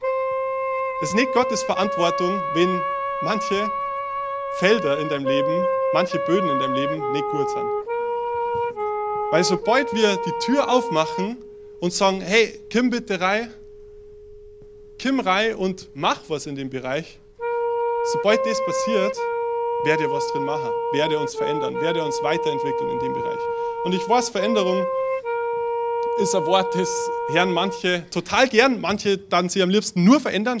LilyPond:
\new Staff \with { instrumentName = "saxophone" } { \time 4/4 \tempo 4 = 69 c''2 cis''2~ | cis''2 c''4 cis''4 | gis'4 ais'4 gis'4 ais'4~ | ais'4 gis'2.~ |
gis'1 | ais'4 c''4 ais'2~ | ais'8 a'8 ais'2. | c''4 ais'2. | }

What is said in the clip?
es ist nicht Gottes Verantwortung, wenn manche Felder in deinem Leben, manche Böden in deinem Leben nicht gut sind. Weil sobald wir die Tür aufmachen und sagen, hey, komm bitte rein, komm rein und mach was in dem Bereich, sobald das passiert, werde was drin machen, werde uns verändern, werde uns weiterentwickeln in dem Bereich. Und ich weiß, Veränderung ist ein Wort, das hören manche total gern, manche dann sie am liebsten nur verändern,